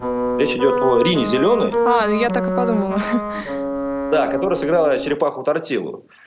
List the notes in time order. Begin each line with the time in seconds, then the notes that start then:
0.00 B2
0.58 B3
1.12 G#3
1.70 A#3
1.99 G#3
2.27 F#3
2.89 G#3
3.43 C#3